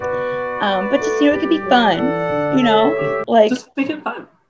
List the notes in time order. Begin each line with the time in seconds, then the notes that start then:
0.00 B3 F#4 B4 D5
0.99 A3
1.30 G3 G4
1.63 F#3 C#5
1.92 E3 A4 D5 F#5
2.28 D3
2.61 A3 C#5 E5
2.95 G4